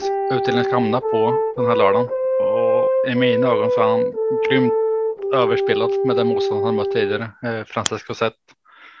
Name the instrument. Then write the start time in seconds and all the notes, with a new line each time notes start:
horn
0.00 G4
1.01 A4
1.56 B4
2.08 C5
3.12 B4
4.13 A4
5.17 G4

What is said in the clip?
utdelningen ska hamna på den här lördagen. Och i mina ögon så är han grymt överspelad med den motstånd han mött tidigare, eh, Francesco Zet.